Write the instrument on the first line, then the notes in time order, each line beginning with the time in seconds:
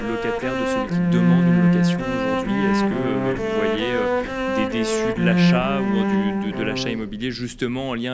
cello
0.00 A#3
0.41 C4
0.89 F3
1.99 C4
2.46 G3
2.91 C3
3.37 A3
3.79 B3
4.26 C4
4.71 A3
5.16 F3
5.61 G3
6.51 C3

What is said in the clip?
locataire, de celui qui demande une location aujourd'hui? Est-ce que euh, vous voyez euh, des déçus de l'achat ou de l'achat immobilier justement en lien